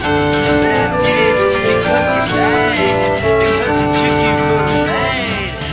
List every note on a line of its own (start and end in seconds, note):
0.00 0.45 D3
0.00 1.38 D4
0.00 0.91 A4
0.00 0.91 F#5
0.45 0.67 D4
0.67 0.89 C4
0.91 1.15 B3
0.91 1.59 B4
0.91 1.83 D5
1.15 1.36 A3
1.36 1.59 G3
1.36 1.84 G4
1.59 1.84 A3
1.59 1.82 C5
1.82 2.06 B3
1.82 2.06 D4
1.82 2.27 D5
1.82 2.27 G5
2.06 2.29 C4
2.06 2.29 E4
2.27 2.77 D4
2.27 2.53 F#4
2.27 2.74 A4
2.27 2.73 F#5
2.53 2.74 E4
2.74 3.22 G3
2.74 3.20 D4
2.74 3.22 B4
2.74 3.65 E5
3.21 3.67 A3
3.21 3.65 C#4
3.21 5.14 A4
3.65 4.70 D3
3.65 4.91 D4
3.65 4.91 F#5
4.71 4.89 D4
4.89 5.12 C#4
4.89 5.14 E4
4.89 5.14 E5